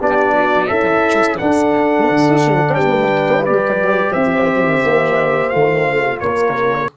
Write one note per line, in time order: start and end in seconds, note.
0.00 0.69 B3
0.00 0.68 D4
0.00 0.34 G4
0.00 0.67 D5
0.36 0.69 F#4
0.67 1.39 C#4
0.67 1.38 E4
0.67 1.37 A4
0.67 1.36 E5
1.37 3.45 D4
1.37 2.09 D4
1.37 2.76 A4
1.37 2.74 F#5
2.09 2.75 D3
2.74 4.13 G3
2.74 4.14 B4
2.74 3.43 G5
3.45 5.51 G4
3.45 4.13 D5
4.13 4.83 C4
4.13 6.21 C5
4.13 5.49 E5
4.84 5.52 A#3
5.49 6.21 A3
5.49 6.88 F4
5.49 6.18 F5
6.20 6.88 A#3
6.20 6.88 A#4
6.20 6.88 C#5